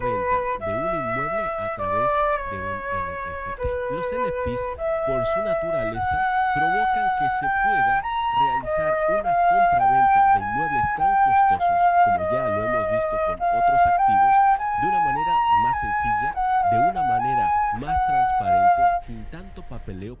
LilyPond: \new Staff \with { instrumentName = "flute" } { \time 4/4 \tempo 4 = 101 b'4 e''2 d''4 | cis''2 b'2 | e''2 fis''2~ | fis''8 g''4 ais''4 dis''4 f''8~ |
f''8 g''4 gis''4 g''4 f''8~ | f''8 dis''2 f''4 g''8~ | g''8 gis''4 ais''4 gis''4 fis''8 | f''8 fis''8 gis''4 fis''4 f''4 | }